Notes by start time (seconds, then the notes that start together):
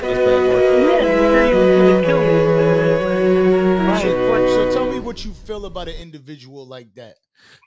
0.00 B3 F#4 B4 D#5
0.53 A#3
0.98 G#3 E4 E5
1.50 F#3 F#4 D#5
2.02 E3 G#4 C#5
2.99 F#3 F#4
3.50 A#4
3.77 E4
4.01 B2 D#4 F#4 B4